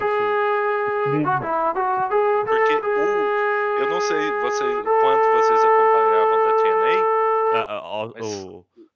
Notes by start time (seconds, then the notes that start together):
0.00 G#4
1.24 F#4
1.41 E4
1.75 F#4
2.10 G#4
2.46 A4
2.82 G#4
4.85 A4